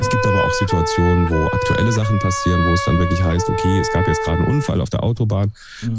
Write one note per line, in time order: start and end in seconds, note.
0.00 0.67 B4
0.68 1.31 A4
1.31 1.98 B4
2.01 3.36 C#5
3.36 4.70 A4